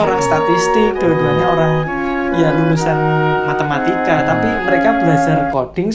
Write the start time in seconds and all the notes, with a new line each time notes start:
0.00 A#3 C#4 C#5 A#5
0.46 F#4
0.93 B3 D#5 G#5
1.84 C#4 F4 C#5
2.31 B4
2.75 D#4 F#4 A#4 F#5
3.69 C4 D#4 G#4
4.59 C#4 F5